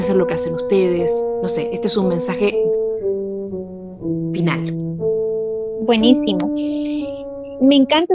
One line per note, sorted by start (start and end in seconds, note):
0.00 0.97 B3
0.97 1.97 A#3
2.00 2.50 B3
2.50 3.00 A3
3.00 3.50 G3
3.50 4.00 F#3
4.00 4.99 E3
4.99 5.99 A3
6.00 6.98 D4
6.98 7.98 C#4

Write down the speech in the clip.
a hacer lo que hacen ustedes. No sé, este es un mensaje final. Buenísimo. Me encanta